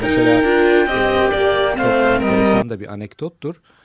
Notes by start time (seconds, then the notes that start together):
0.00 D#4 A#4 G5
0.43 D4 F4
0.86 C4 G4 D#5
1.30 A#3 D5
1.72 A3 C4 C5 F5
2.18 G3 A#4 D#5